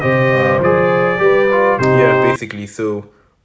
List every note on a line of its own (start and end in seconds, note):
0.00 0.59 C3
0.00 0.60 G4
0.00 1.19 C5
0.00 0.59 D#5
0.59 1.18 F3
0.59 1.18 G#4
0.59 1.78 D5
1.18 1.78 G3
1.18 1.47 G4
1.18 1.77 B4
1.51 1.80 F4
1.77 2.36 C3
1.77 2.36 D#4
1.77 2.36 G4
1.77 2.36 C5